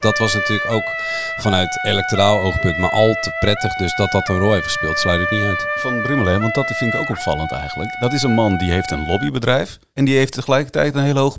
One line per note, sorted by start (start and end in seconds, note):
0.01 0.70 D5
0.70 1.42 E5
1.43 2.14 F#5
2.14 3.56 E5
3.56 4.26 F#5
4.26 6.40 D5
6.40 7.11 E5
7.16 9.29 F#5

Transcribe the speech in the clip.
Dat was natuurlijk ook vanuit electoraal oogpunt, maar al te prettig dus dat dat een rol heeft gespeeld, sluit ik niet uit. Van Brimmelen, want dat vind ik ook opvallend eigenlijk. Dat is een man die heeft een lobbybedrijf en die heeft tegelijkertijd een hele hoge